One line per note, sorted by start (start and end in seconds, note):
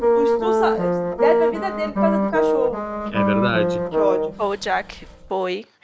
0.00 0.39 A#3
0.39 0.77 A3
0.77 1.15 F3
1.17 1.52 A#3
1.52 1.91 G#3
1.95 2.31 G3
2.31 2.70 D#3
2.71 3.10 G#3
3.13 3.51 G3
3.51 3.90 F3
3.90 4.29 D#3